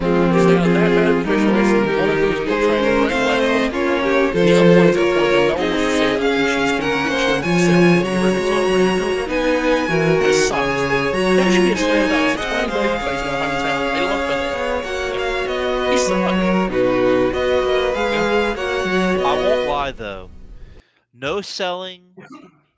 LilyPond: <<
  \new Staff \with { instrumentName = "violin" } { \time 4/4 \tempo 4 = 97 f'8 g'8 gis'4 ais'2 | c''4 f''8 dis''8 cis''4 c''4 | cis''4 dis''4 f''4 fis''4 | gis''4 ais''2 gis''4~ |
gis''8 fis''8 gis''4 ais''4 gis''4 | fis''8 f''2.~ f''8 | fis''8 f''8 dis''4 cis''4 b'4 | dis''4 f''4 fis''4 dis''4 | }
  \new Staff \with { instrumentName = "violin" } { \time 4/4 c'4 f'4 dis'8 f'8 g'4 | gis'8 ais'8 c''4 f'8 g'8 a'4 | ais'4 gis'2 ais'8 c''8 | cis''2. b'4 |
ais'4 cis''2 c''8 cis''8 | dis''8 c''8 cis''2.~ | cis''4. b'4 ais'8 fis'4 | b'2 cis''4. b'8 | }
  \new Staff \with { instrumentName = "viola" } { \time 4/4 gis8 ais8 c'4 ais4 dis'4~ | dis'8 cis'8 c'4 cis'4 f'4~ | f'4 dis'4 cis'2 | f'4 fis'2 dis'4 |
fis'4 gis'4 fis'8 f'8 dis'4 | gis'1 | fis'2. dis'4 | fis'4 gis'4 fis'2 | }
  \new Staff \with { instrumentName = "cello" } { \time 4/4 f2 g4 dis4 | gis4 a4 ais4 f4 | ais4 c'4 cis'4 ais4 | f4 fis8 gis8 fis8 gis16 ais16 b4 |
e8 dis8 cis4 fis4 gis8 ais8 | c'8 gis8 cis'2~ cis'8 b8 | ais4 b4 fis4 b,4 | b8 ais8 gis4 ais8 fis8 b4 | }
>>